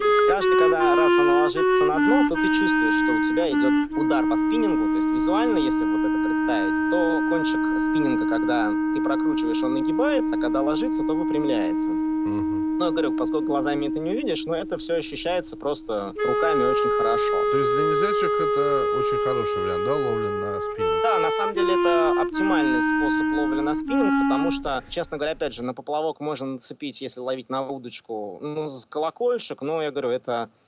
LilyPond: \new Staff \with { instrumentName = "clarinet" } { \time 4/4 \tempo 4 = 78 gis'8 fis'8 f'4 fis'8 d'8 dis'4~ | dis'8 d'8 dis'2.~ | dis'1~ | dis'1~ |
dis'1~ | dis'4 gis'2.~ | gis'2. a'4 | f'4 dis'2 cis'4 | }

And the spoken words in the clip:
С каждый, когда раз она ложится на дно, то ты чувствуешь, что у тебя идет удар по спиннингу. То есть визуально, если вот это представить, то кончик спиннинга, когда ты прокручиваешь, он нагибается, а когда ложится, то выпрямляется. Мгм. Ну, я говорю, поскольку глазами это не увидишь, но это все ощущается просто руками очень хорошо. То есть для незрячих это очень хороший вариант, да, ловли на спиннинг? Да, на самом деле это оптимальный способ ловли на спиннинг, потому что, честно говоря, опять же, на поплавок можно нацепить, если ловить на удочку, ну, колокольчик, но я говорю, это